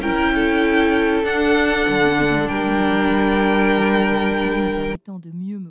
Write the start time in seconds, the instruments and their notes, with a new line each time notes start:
0.00 cello C#4, viola E4, violin A#4 G5
0.35 violin A4
1.23 cello D4, viola D4, violin F#5
1.87 cello D3
2.48 cello G3, violin A#4 G5